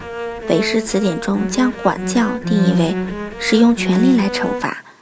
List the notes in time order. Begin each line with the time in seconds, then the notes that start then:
0.00 A#3
0.41 A3
0.90 A#3
1.35 F#3
1.52 G#3
1.73 A#3
1.96 F#3
2.19 B3
2.43 F3
2.86 F#3
3.09 G#3
3.31 A#3
3.76 F#3
4.19 B3